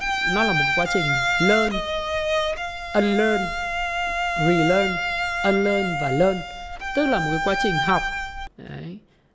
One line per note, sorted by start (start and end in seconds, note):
0.00 0.85 G5
0.85 1.69 F5
1.71 2.55 D#5
2.56 6.79 F5
6.79 8.47 G5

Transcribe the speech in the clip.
nó là một cái quá trình learn, unlearn, relearn unlearn và learn. Tức là một cái quá trình học đấy,